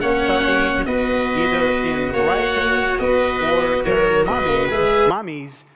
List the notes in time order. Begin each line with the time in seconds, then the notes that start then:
0.00 A#3 C#4 C#5 F#5
0.85 B3 F#4 B4 D#5
2.12 A#3 C#5 F#5
2.98 B3 B4 D#5
3.84 F#3 A#4 C#5
4.24 B3 B4 D#5
4.46 A#3
4.68 G#3 G#4 E5